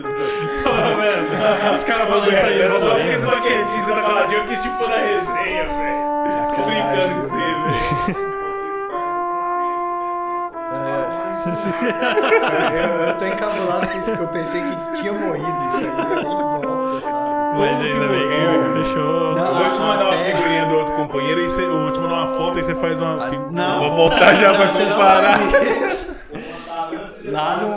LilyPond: \new Staff \with { instrumentName = "trombone" } { \time 4/4 \tempo 4 = 74 gis'2. ais'4 | f'4. fis'4 f'16 dis'16 d'4~ | d'4 f'4 g'4 f'4~ | f'4 e'2.~ |
e'2. f'8 e'8 | d'8 c'8 d'4 c'2~ | c'4 d'4 c'2~ | c'4 d'2 cis'4 | }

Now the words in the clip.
Os caras falam isso aí. Era só porque você tá quietinho, você tá caladinho, porque tipo da resenha, velho. Tô brincando com você, velho? velho. O Rodrigo Góes entrou na mente do Beto, né? Ele É. mais um. Eu, eu tô encabulado com isso, porque eu pensei que tinha morrido isso aí. Aí volta, sabe? Mas Como ainda bem que deixou. Não, Eu vou te mandar uma até- figurinha do outro companheiro e você, eu vou te mandar uma foto e você faz uma. fi- não. Vou montar já pra não comparar. faz isso. Lá no.